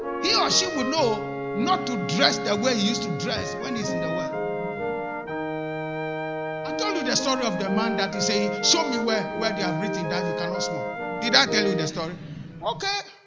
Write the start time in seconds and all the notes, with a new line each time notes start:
0.00 A#3 C#4 F4 C#5
0.28 G#3
0.48 F#3 A#4 D#5
0.72 G#3 C4 G#4
0.97 C#3 C#4 F5
3.35 C#4 F4 D#5
3.59 C#5
3.80 C4 D#4 D#5
4.30 G#3 C5 F5
4.76 A#3 D4 A#4
5.24 D#3 D#4 G5
6.67 D#4
6.91 D4
7.15 C4 C5 G#5
7.62 A#3 G4 G5
8.11 G#3 C5 F5
8.57 D4 A#4
9.04 G3 D#4 G5
9.28 F3 G#4
9.53 D#3 A#4
9.78 G4
10.02 G#3 C5 G#5
10.53 F5
10.96 A#3 D4 A#4
11.21 G#4
11.43 D#3 A#3 G4 D#5